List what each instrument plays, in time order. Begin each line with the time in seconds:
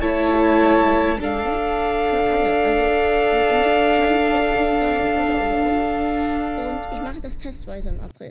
0.00 cello A3, viola E4, violin C#5 A5
1.16 cello D4, viola D4, violin A4
1.23 violin F5